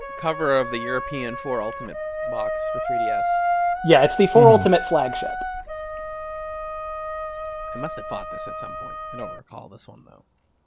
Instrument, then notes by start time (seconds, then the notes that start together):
flute
0.00 C#5
1.90 D#5
2.84 F5
3.74 F#5
5.66 D#5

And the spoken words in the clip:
cover of the European 4 Ultimate box for 3DS. Yeah, it's the 4 Ultimate flagship. I must have fought this at some point. I don't recall this one though.